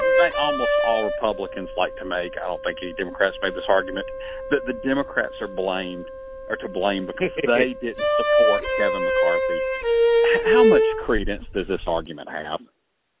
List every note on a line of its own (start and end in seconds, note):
0.00 0.30 C5
0.32 1.22 D5
1.22 7.98 C5
7.98 8.59 D5
8.63 9.82 C5
9.82 10.43 A#4
10.43 11.03 A4